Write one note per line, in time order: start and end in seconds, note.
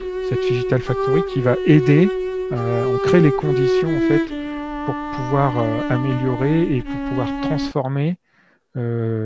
0.00 0.84 F#4
0.85 1.27 G4
1.27 2.56 F#4
2.56 3.41 G4
3.42 3.85 F#4
3.85 4.27 E4
4.28 6.85 D4
6.85 7.71 C#4